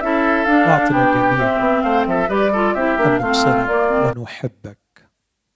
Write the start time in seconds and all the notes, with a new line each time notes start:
0.00 C#4 E4 A4 E5
0.44 D4 F5
0.91 B3 G4 G5
1.37 C4 E5
1.59 B3
1.81 A3 C5 F5
2.06 F3 A4 E5
2.28 G3 G4 B4 D5
2.52 F4 A4
2.74 C4 E4 G4 E5
2.97 A#3 D4
3.17 A3 C4 F4 F5
3.67 A#3 D5
3.89 C4